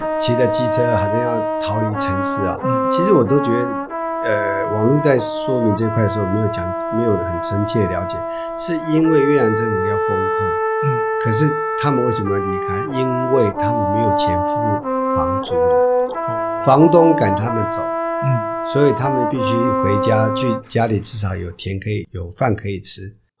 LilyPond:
\new Staff \with { instrumentName = "trombone" } { \time 4/4 \tempo 4 = 93 dis'2. cis'4 | c'4 cis'4 e'2 | dis'4 e'2.~ | e'2 a'2~ |
a'2. g'4 | e'4 d'2 c'4 | b4 e'4 d'4 e'4~ | e'4. d'8 c'2 | }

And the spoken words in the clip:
骑着机车，好像要逃离城市啊。嗯，其实我都觉得。呃，网络在说明这块的时候，没有讲，没有很深切的了解，是因为越南政府要封控，嗯，可是他们为什么要离开？因为他们没有钱付房租了，哦，房东赶他们走，嗯，所以他们必须回家，去家里至少有田可以，有饭可以吃。